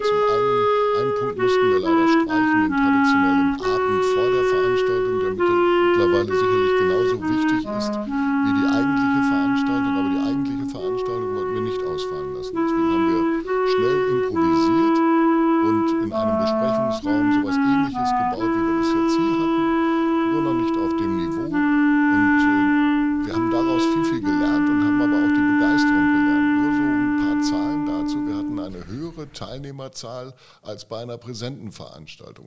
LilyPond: \new Staff \with { instrumentName = "clarinet" } { \time 4/4 \tempo 4 = 67 gis'4. fis'8 e'8 dis'8 cis'4 | fis'2 f'4 fis'4 | dis'8 gis8 cis'2. | fis'2 e'4 fis'4 |
e'2 a4 d'8 cis'8 | b8 e'2.~ e'8 | d'2 e'4 d'4~ | d'1 | }